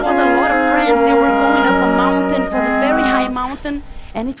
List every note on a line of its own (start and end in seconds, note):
0.00 0.44 C#4
0.00 0.45 F4
0.00 0.86 G#4
0.00 1.64 F5
0.46 0.85 C4
0.46 0.85 D#4
0.85 1.26 A#3
0.85 2.49 C#4
0.85 2.50 A#4
1.26 1.67 G#3
1.67 2.49 F#3
1.67 3.34 D#5
2.49 3.32 G#3
2.49 3.32 C4
2.49 2.89 G#4
2.89 3.30 F#4